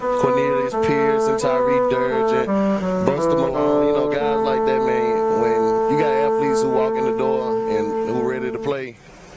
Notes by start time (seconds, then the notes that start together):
0.00 B3
0.71 A3
1.40 B3
2.09 A3
2.45 G3
2.80 F#3
3.15 E3
3.52 D3
4.18 A3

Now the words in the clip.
Cornelius Pierce and Tyree Durgent, Buster Malone, you know, guys like that, man. When you got athletes who walk in the door and who're ready to play,